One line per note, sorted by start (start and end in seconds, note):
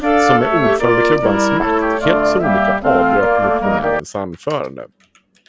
0.00 0.40 D4
0.00 0.62 A4
0.00 0.40 D5
0.00 0.40 F5
0.40 0.78 A3
0.40 0.79 C#5
0.40 0.80 E5
0.63 0.80 G4
0.78 1.18 A#3
0.78 1.20 F4
0.78 1.19 D5
0.78 1.61 D5
1.20 1.60 G3
1.20 1.98 E4
1.20 1.60 A#4
1.60 2.00 A3
1.60 1.80 A4
1.60 2.00 C#5
1.80 2.00 G4
1.98 2.43 D3
1.98 2.38 A3
1.98 2.40 F4
1.98 2.39 D5
2.39 2.82 G3
2.39 2.80 A#3
2.39 2.81 G4
2.39 2.79 E5
2.80 3.20 A3
2.80 3.20 C4
2.80 3.61 F4
2.80 3.20 F5
3.20 3.40 A#3
3.20 4.00 A#3
3.20 3.60 D5
3.41 3.60 A3
3.60 3.80 G3
3.60 3.81 A#4
3.60 3.81 D#5
3.81 4.00 D#3
3.81 4.00 G4
3.81 4.00 D5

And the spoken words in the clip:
som med ordförandeklubbans makt helt sonika avbröt motionärens anförande.